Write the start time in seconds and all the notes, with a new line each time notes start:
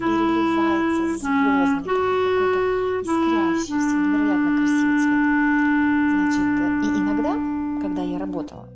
0.00 E4
1.20 C#4
1.85 F#4
3.04 E4
3.67 D4